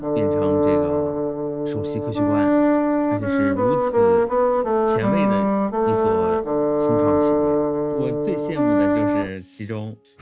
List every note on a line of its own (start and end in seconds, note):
0.00 2.13 D3
2.13 3.20 D4
3.20 3.55 C#4
3.55 3.91 B3
3.92 4.27 A#3
4.28 4.63 B3
4.64 4.99 A3
5.01 5.70 G3
5.70 6.42 A3
6.44 8.54 D3
8.54 9.25 D4